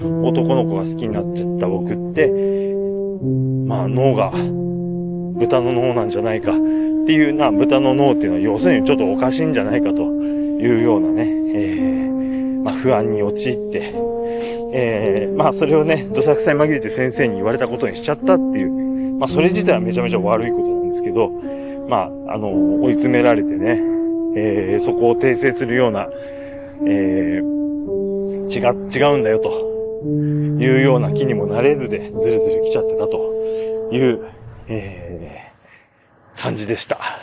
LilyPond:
\new Staff \with { instrumentName = "tuba" } { \time 4/4 \tempo 4 = 56 e4 f4 g4 c4 | f4 f'4 dis'4 d'4 | c'4 d'4 dis'4 c'4 | gis4 ais4 g4 a4 |
ais4 c'4 f4 f'4 | cis'4 d'4 e'4 f'4 | cis'4 d'4 g4 a4 | d4 gis4 a2 | }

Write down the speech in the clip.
男の子が好きになっちゃった僕って、まあ脳が豚の脳なんじゃないかっていうな、豚の脳っていうのは要するにちょっとおかしいんじゃないかというようなね、えー、まあ不安に陥って、えー、まあそれをね、どさくさに紛れて先生に言われたことにしちゃったっていう、まあそれ自体はめちゃめちゃ悪いことなんですけど、まあ、あの、追い詰められてね、えー、そこを訂正するような、えー、違、違うんだよと、いうような気にもなれずで、ずるずる来ちゃってたという、えー、感じでした。